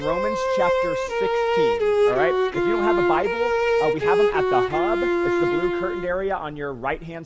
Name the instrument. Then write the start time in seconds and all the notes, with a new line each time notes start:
violin
0.00 C5
1.08 A#4
1.79 G#4
2.16 F#4
2.54 F4
3.24 A#4
4.00 G#4
4.34 F#4
4.71 F4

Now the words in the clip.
Romans chapter 16, all right? If you don't have a Bible, uh, we have them at the hub. It's the blue curtained area on your right hand